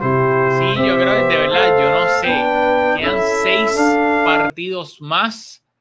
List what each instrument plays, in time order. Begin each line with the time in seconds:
0.00 tuba C3, trombone E4, horn G4, trumpet C5
0.75 tuba C4, trombone G4, horn C5, trumpet E5
1.13 tuba B3
1.50 tuba A3, trombone A4, trumpet F5
2.23 tuba B3, trombone D4, horn B4, trumpet G5
3.01 tuba C#4, trombone E4, horn A4, trumpet E5
3.75 trombone D4, tuba D4, trumpet F5